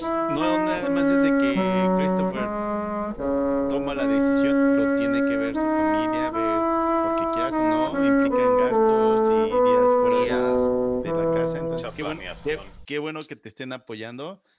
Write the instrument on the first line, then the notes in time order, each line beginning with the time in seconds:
bassoon
0.00 E4
0.38 D#4
0.81 C#4
1.54 F#3
2.34 G#3
3.18 C#3
3.94 C#4
5.53 D#4
6.32 E4
7.50 D#4
7.91 C#4
8.29 B3
8.69 A3
9.49 B3
10.26 B2
11.03 E3